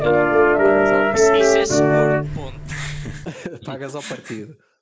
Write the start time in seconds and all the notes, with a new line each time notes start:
0.00 A#3 D4 F4 D5
0.30 A3
0.53 G3 A#4 E5
1.13 A3 C#4 A4
1.39 G4
1.67 D3 A3 F#4 D5